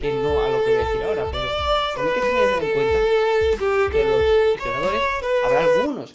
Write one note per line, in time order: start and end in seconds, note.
0.03 1.33 A4
1.33 1.96 D5
1.96 2.60 B4
2.60 3.58 A4
3.58 3.91 G4
3.92 4.57 A4
4.59 5.22 C#5
5.22 5.86 B4